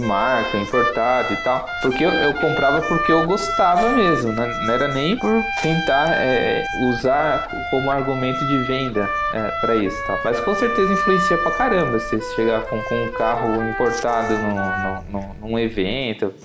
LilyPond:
\new Staff \with { instrumentName = "oboe" } { \time 4/4 \tempo 4 = 128 c''4. d''8 e''4. f''8 | g''4 f''4 d''4 e''4 | d''4 e''2 g''4~ | g''2. e''4 |
f''4 e''2 d''4 | e''4 cis''4 d''2~ | d''2 b'4 c''4 | b'8 a'8 g'4 a'4 fis'4 | }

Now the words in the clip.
marca, importado e tal. Porque eu, eu comprava porque eu gostava mesmo, né? não era nem por tentar é, usar como argumento de venda é, para isso tal. Mas com certeza influencia pra caramba se chegar com, com um carro importado no, no, no, num evento.